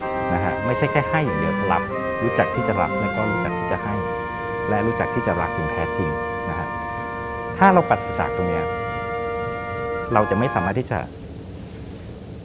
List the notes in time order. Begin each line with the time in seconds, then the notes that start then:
0.00 C4 D#4 G4 C5
0.61 G#3 C5
1.23 G3 G4 B4 D5
1.88 C4 C5 D#5
2.23 A#3
2.50 A3 C4 F5
2.84 G3
3.15 F3 F4 A#4
3.46 A4 D#5
3.78 A#3 A#4 D5
7.57 A#4 D5 F5
10.09 F4 G#5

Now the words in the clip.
นะฮะไม่ใช่แค่ให้อย่างเดียวรับรู้จักที่จะรับและก็รู้จักที่จะให้และรู้จักที่จะรักอย่างแท้จริงนะฮะถ้าเราปัสจากตรงเนี้ยเราจะไม่สามารถที่จะ